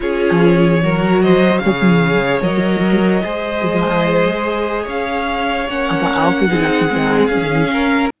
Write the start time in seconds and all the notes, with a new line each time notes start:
0.00 C#4 F4 G#4 C#5
0.82 F#3 F#4 A#4
1.22 C5 D#5
1.58 C#3 C#5 F5
1.66 G#4
2.41 F#3 A#4 D#5
3.23 G#3 G#4 C5
4.83 C#4 C#5 F5
5.68 A#3 C#4 F#5
6.48 C4 D#4 G#4
6.89 G#3 C4
7.26 C#4 F5
7.72 A#4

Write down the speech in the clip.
Ähm, möchte gucken, was es so gibt überall. Aber auch, wie gesagt, mit der, also nicht